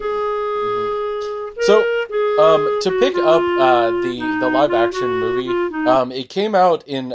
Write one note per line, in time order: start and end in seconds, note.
0.00 1.52 G#4
1.55 2.07 A#4
2.09 2.85 G#4
2.85 3.11 F#4
3.11 4.15 F4
4.16 4.66 D#4
4.66 4.91 F4
4.91 5.42 F#4
5.44 5.70 F4
5.70 5.96 D#4